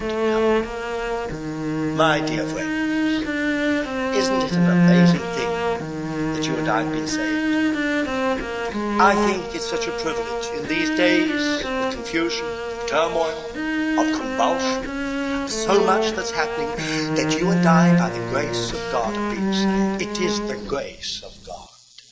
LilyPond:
\new Staff \with { instrumentName = "cello" } { \time 4/4 \tempo 4 = 93 a4 ais4 dis2 | dis'4 d'4 c'4 f4 | ais4 dis2 dis'4 | d'8 c'8 ais8 gis4 ais4.~ |
ais8 dis'4 d'8 c'8 ais4.~ | ais4 dis'4 c'4 cis'4 | a4 ais4 dis4 f4 | ais,4 ais8 gis8 g4 gis4 | }